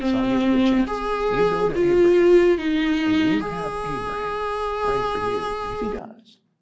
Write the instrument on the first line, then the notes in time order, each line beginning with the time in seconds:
viola
0.00 C4
0.86 G#4
1.75 F4
2.58 D#4
3.40 G#4